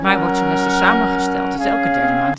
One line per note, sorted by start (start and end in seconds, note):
0.00 1.58 F#3
0.00 1.95 C#4
0.00 1.58 A#4
0.00 1.57 F#5
1.57 2.34 C#4
1.57 2.34 G#4
1.57 2.34 F5
1.97 2.34 C4